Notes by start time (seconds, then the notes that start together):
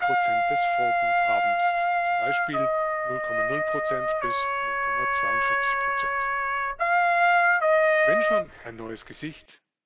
0.00 F5
2.52 D#5
4.21 C#5
6.79 F5
7.61 D#5